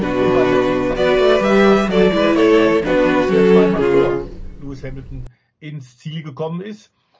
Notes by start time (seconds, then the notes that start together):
0.00 B2 D4 F#4 B4
0.94 B3 F#4 B4 D5
1.18 A3
1.39 G3 G4 E5
1.86 F#3 F#4 A4 D5
2.11 G#3 E4 B4
2.35 A3 A4 C#5
2.83 B3 D4 F#4 B4
3.27 F#3 C#4 A4
3.76 C#3 F4 G#4